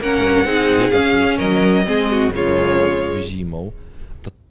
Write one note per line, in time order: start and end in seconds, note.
0.00 0.44 A#3
0.00 0.45 C#4
0.00 0.46 A#4
0.00 0.91 F#5
0.44 0.91 C4
0.44 0.92 D#4
0.44 1.37 G#4
0.91 1.39 C#4
0.91 1.85 C#4
0.91 1.37 F5
1.37 1.87 F#3
1.37 1.83 A#4
1.37 2.31 D#5
1.85 2.29 G#3
1.85 2.31 C4
1.85 2.11 G#4
2.11 2.34 F#4
2.29 3.22 C#3
2.29 3.27 G#3
2.29 3.27 F4
2.29 3.28 C#5